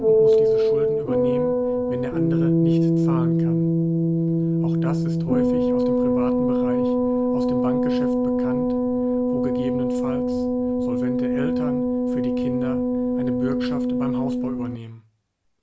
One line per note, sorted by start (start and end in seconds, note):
0.00 1.05 A3
1.07 2.11 B3
2.11 5.27 E3
5.28 14.76 B3